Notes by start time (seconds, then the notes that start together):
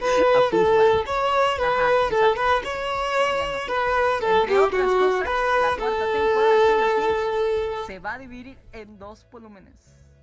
0.00 B4
0.51 A4
1.06 C#5
1.58 B4
2.10 A4
2.36 B4
2.64 C#5
3.68 B4
4.21 A4
4.48 G4
4.72 F#4
5.25 B4
5.78 A4